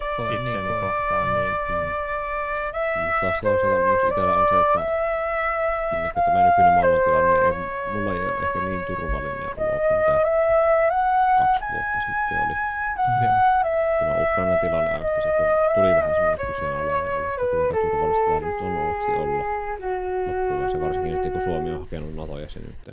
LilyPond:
\new Staff \with { instrumentName = "flute" } { \time 4/4 \tempo 4 = 88 d''1 | e''4 c''4 d''4 e''4~ | e''4 f''4 c''4 cis''4~ | cis''2 dis''4 e''4 |
fis''4 gis''2 fis''4 | e''2 dis''4 e''8 dis''8 | cis''4. b'8 a'4 gis'4~ | gis'4 fis'2. | }